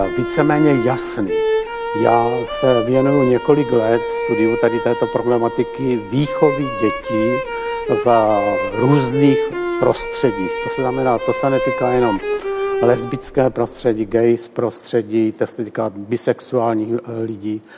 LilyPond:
\new Staff \with { instrumentName = "violin" } { \time 4/4 \tempo 4 = 145 f'2. a'4 | ais'2 d''4 c''4 | ais'1~ | ais'2. c''4 |
cis''4 c''4 ais'4 gis'8 ais'8 | c''4 ais'4 a'4 f'4 | ais'2. c''4~ | c''4 ais'8 gis'8 g'2 | }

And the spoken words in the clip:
víceméně jasný. Já se věnuju několik let studiu tady této problematiky výchovy dětí v různých prostředích. To se znamená, to se netýká jenom lesbické prostředí, gays prostředí, to se týká bisexuálních eh, lidí